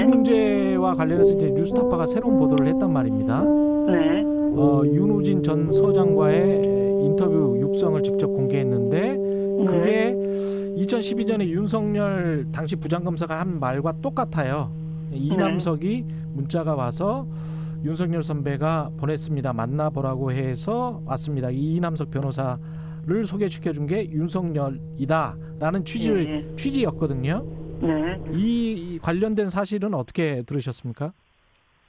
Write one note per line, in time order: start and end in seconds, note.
0.00 1.13 C4
1.16 1.70 G3
1.70 2.25 B3
2.25 3.38 C4
3.39 4.52 D4
4.53 5.67 D3
5.67 11.32 G3
11.32 28.30 D#3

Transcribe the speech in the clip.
이 문제와 관련해서 이제 뉴스타파가 새로운 보도를 했단 말입니다. 네. 어, 윤우진 전 서장과의 인터뷰 육성을 직접 공개했는데 네. 그게 2012년에 윤석열 당시 부장검사가 한 말과 똑같아요. 이남석이 문자가 와서 윤석열 선배가 보냈습니다. 만나보라고 해서 왔습니다. 이 이남석 변호사를 소개시켜 준 게 윤석열이다라는 취지를 네. 취지였거든요. 네. 이 관련된 사실은 어떻게 들으셨습니까?